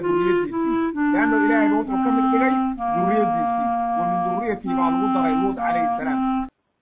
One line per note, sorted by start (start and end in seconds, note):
0.00 0.46 F4
0.48 0.92 E4
0.92 1.84 D4
1.84 2.75 C4
2.75 4.60 A#3
4.63 5.55 C4
5.55 5.99 A#3
5.99 6.45 C4